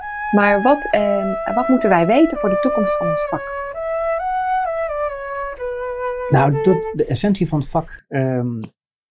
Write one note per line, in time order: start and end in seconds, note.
0.00 0.93 G#5
0.95 2.34 E5
2.34 3.26 D5
3.26 3.73 C#5
3.73 4.19 E5
4.19 4.65 F#5
4.65 4.88 E5
4.88 5.09 D5
5.09 5.55 C#5
5.58 6.51 B4
6.51 6.98 A4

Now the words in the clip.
Maar wat, uh, wat moeten wij weten voor de toekomst van ons vak? Nou, dat de essentie van het vak um,